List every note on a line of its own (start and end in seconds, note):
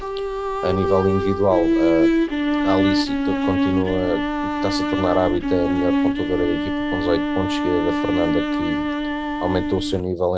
0.00 1.51 G4
1.51 2.28 E4
2.29 3.06 D4
3.06 3.83 C#4
3.85 5.39 D4
5.42 6.14 C#4
6.14 9.99 D4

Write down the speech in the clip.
A nível individual, uh, a Alice continua, está-se a tornar hábito, é a melhor pontuadora da equipa com 18 pontos, seguida da Fernanda, que aumentou o seu nível